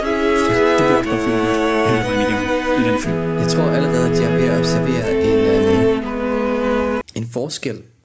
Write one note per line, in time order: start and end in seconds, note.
0.00 0.50 C#4
0.00 2.03 E4
0.00 1.03 G#4
0.00 1.04 E5
0.53 1.02 B3
1.04 2.02 A3
1.04 2.03 C#5
1.04 3.02 F#5
2.02 3.02 B3
2.02 3.03 D#4
2.02 3.03 B4
3.02 5.04 E3
3.02 5.05 B3
3.02 5.02 G#4
3.02 7.01 E5
5.02 6.02 A3
5.02 6.00 C4
5.02 6.02 A4
6.00 7.01 G#3
6.00 7.00 B3
6.00 7.01 B4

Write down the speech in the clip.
Fedt. Det bliver også bare feel good hele vejen igennem i den film. Jeg tror allerede, at jeg er ved at observere en, øhm, en forskel